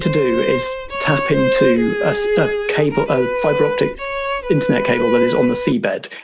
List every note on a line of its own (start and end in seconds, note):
0.00 0.88 C5
0.89 1.32 C#5
1.32 1.76 C5
1.76 2.87 G#4
2.90 3.06 A#4
3.06 3.94 B4
3.98 4.42 C#5
4.42 5.72 B4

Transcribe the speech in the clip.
to do is tap into a, s- a cable, a fiber optic internet cable that is on the seabed,